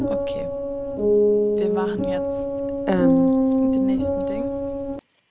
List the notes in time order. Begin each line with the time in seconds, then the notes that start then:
0.00 C#4
0.97 G#3
1.97 C#4
2.98 C4
3.98 C#4